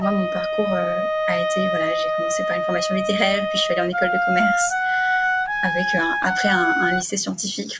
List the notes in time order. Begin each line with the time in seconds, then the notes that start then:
0.00 D#5
3.91 F5
4.69 F#5
5.46 G#5
6.24 F#5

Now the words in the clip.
Moi, mon parcours a été, voilà, j'ai commencé par une formation littéraire, puis je suis allée en école de commerce, avec après un, lycée scientifique.